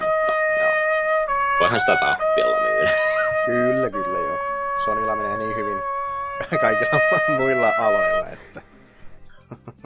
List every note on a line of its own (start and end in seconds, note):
0.00 1.27 D#5
1.27 1.71 C#5
1.74 2.18 F#5
2.19 3.92 D#5
3.92 6.51 C#5
6.51 7.38 D#5
7.38 7.81 E5
7.81 8.25 D#5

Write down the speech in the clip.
mutta no. voihan sitä tappiolla myydä. Kyllä, kyllä joo. Sonilla menee niin hyvin kaikilla muilla aloilla, että...